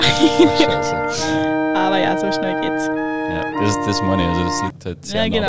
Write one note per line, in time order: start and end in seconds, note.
0.00 1.18 A#3
0.00 1.15 D4
0.00 4.70 A#4
0.00 1.18 F5
1.15 3.51 D#4
1.15 3.53 D#4
1.15 2.95 G5
2.95 3.53 G#5
3.53 4.70 D4
3.53 4.70 F4
3.53 4.70 A#5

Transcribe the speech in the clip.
Ach, scheiße. Aber ja, so schnell geht's. Ja, das, das meine ich. Also das liegt halt sehr Ja, nah genau.